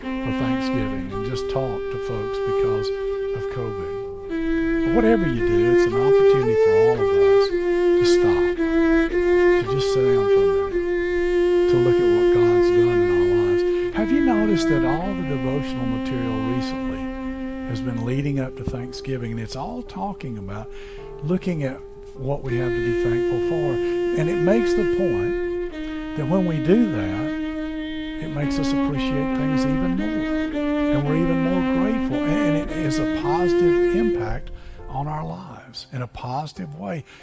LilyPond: \new Staff \with { instrumentName = "viola" } { \time 4/4 \tempo 4 = 56 c'4 g'2. | e'4 f'8 g'8 a'8 g'8 f'4 | e'8 f'8 g'4 f'2~ | f'4 e'4 c'2~ |
c'4 g'2.~ | g'4 f'2. | dis'2~ dis'8 cis'8 c'4 | dis'8 d'8 c'4 d'8 dis'8 f'4 | }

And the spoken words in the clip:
for Thanksgiving and just talk to folks because of COVID. But whatever you do, it's an opportunity for all of us to stop, to just sit down for a minute, to look at what God's done in our lives. Have you noticed that all the devotional material recently has been leading up to Thanksgiving, and it's all talking about looking at what we have to be thankful for. And it makes the point that when we do that, it makes us appreciate things even more. And we're even more grateful. And it is a positive impact on our lives in a positive way.